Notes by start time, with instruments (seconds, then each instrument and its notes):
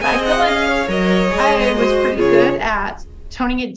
0.00 cello C4, viola G#4, violin D#5 G#5
0.25 violin F#5
0.44 cello C#4, violin F5
0.67 violin C#5
0.87 cello F#3, viola A#4, violin D#5
1.29 cello G#3, viola G#4
1.74 viola F#4, violin C5
2.15 cello C#3, viola F4, violin G#4 C#5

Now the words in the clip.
but i feel like i was pretty good at toning it